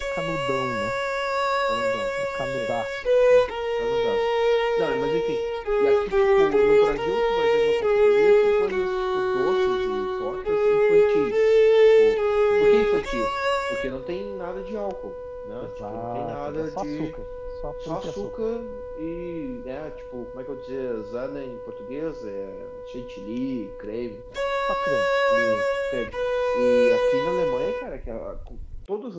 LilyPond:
\new Staff \with { instrumentName = "violin" } { \time 4/4 \tempo 4 = 69 cis''2.~ cis''8 b'8 | ais'2~ ais'8 gis'8 g'8 gis'8 | ais'4 gis'4 fis'2 | gis'4 a'4 gis'4 cis''4 |
b'1~ | b'1~ | b'1 | cis''2 b'2 | }